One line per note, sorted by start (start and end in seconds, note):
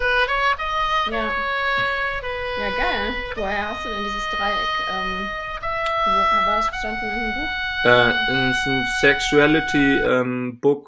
0.00 0.27 B4
0.27 0.55 C#5
0.58 1.11 D#5
1.11 2.22 C#5
2.22 3.34 B4
3.36 5.60 D#5
5.61 6.72 E5
6.72 10.08 F#5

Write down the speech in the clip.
Ja. Ja, geil. Woher hast du denn dieses Dreieck? Ähm, wo, war es, stand es in irgendeinem Buch? Äh, ist ein Sexuality-Book